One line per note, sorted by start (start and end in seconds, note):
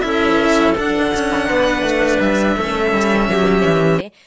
0.00 0.76 C#4
0.00 0.74 E4
0.00 1.48 A4
0.00 0.72 E5
0.77 1.13 D4
0.77 2.58 D4
0.77 2.20 F#5
1.14 1.50 C#4
1.48 1.82 B3
1.48 2.56 B4
1.82 2.18 A3
2.20 2.56 G3
2.20 4.01 E5
2.56 2.92 A3
2.56 4.01 C#4
2.56 3.28 A4
2.92 3.28 G3
3.29 3.63 F#3
3.29 4.01 G4
3.63 3.99 E3